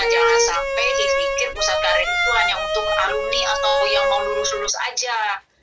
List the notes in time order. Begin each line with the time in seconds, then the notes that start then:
0.00 A#4
0.53 C#5
1.55 D#5
2.03 F5
2.54 D#5
3.07 C#5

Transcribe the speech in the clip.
Jangan sampai dipikir pusat karir itu hanya untuk alumni atau yang mau lulus-lulus aja.